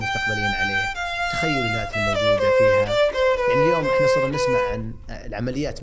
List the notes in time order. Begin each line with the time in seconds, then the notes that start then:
0.00 G5
0.94 F5
1.92 E5
2.14 D5
2.38 C5
2.87 D5
3.13 C5
3.37 B4
3.82 C5
4.32 B4